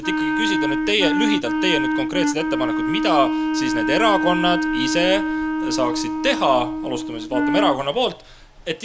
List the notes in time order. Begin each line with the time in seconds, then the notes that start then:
0.00 D#4
0.96 D4
1.41 D#4
2.10 D4
2.35 D#4
7.29 D4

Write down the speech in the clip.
et ikkagi küsida nüüd teie lühidalt teie nüüd konkreetsed ettepanekud, mida siis need erakonnad ise saaksid teha. alustame siis, vaatame erakonna poolt et